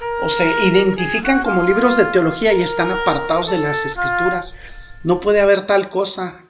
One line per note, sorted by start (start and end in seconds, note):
0.00 0.97 A#4
0.97 1.22 G#4
1.23 1.44 F#4
1.44 2.44 F4
2.48 3.45 A#4
3.45 3.95 A4
3.95 4.45 F4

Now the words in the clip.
o, se identifican como libros de teología y están apartados de las escrituras. No puede haber tal cosa.